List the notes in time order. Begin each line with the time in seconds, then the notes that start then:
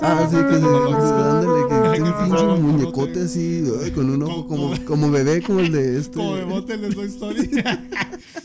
0.00 D#4
0.31 C#4
0.60 B3
0.90 A3
1.43 B3
1.68 A3
1.99 G#3
2.29 E3
2.56 B3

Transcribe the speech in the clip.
Ah, sí, que se, ándale, que Que tiene un pinche muñecote así, ay, con un ojo Como- como, como bebé, como el de este. Como Bebote el Toy Story.